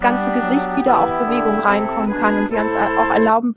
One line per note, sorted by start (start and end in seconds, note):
0.00 0.39 G3
0.00 1.64 B3
0.00 0.82 D4
0.00 1.66 G4
0.40 0.82 F#3
0.85 1.25 E3
0.85 2.08 E4
1.25 1.64 D3
1.64 2.05 C3
1.64 2.08 C4
1.64 2.06 A4
2.06 2.50 D4
2.06 2.49 G#4
2.06 2.47 B4
2.12 2.48 B2
2.48 3.30 A2
2.48 3.30 E4
2.48 3.30 A4
2.48 3.30 C5